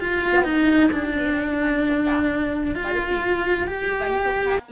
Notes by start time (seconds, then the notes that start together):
0.00 F4
0.44 D#4
0.91 D4
2.74 F4
3.67 G4